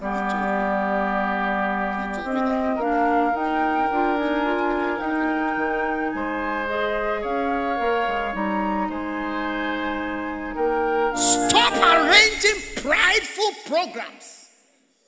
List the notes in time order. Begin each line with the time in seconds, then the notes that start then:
0.00 G3 B3 G4 D5
2.23 C4 D#5
2.75 A#3 D4 A#4 F5
3.32 D#4 G5
3.90 D4 F4
4.17 D#4 G#5
4.44 F4
4.97 D#4 G5
5.56 D#3
6.10 G#3 C5 G#5
6.67 G#4 D#5
7.21 C#4 C#5 F5
7.76 A#3 A#4
8.07 G#3
8.32 G3 D#4 A#5
8.89 G#3 C5 G#5
10.55 A#3 A#4 G5
11.10 A#2 D4 F5
11.40 G#4
11.68 D#3 A#3 G4 D#5